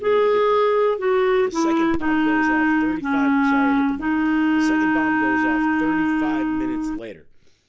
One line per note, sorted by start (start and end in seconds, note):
0.00 0.98 G#4
0.98 1.48 F#4
1.51 1.98 E4
1.98 2.98 D#4
3.00 3.98 C#4
3.98 6.98 D#4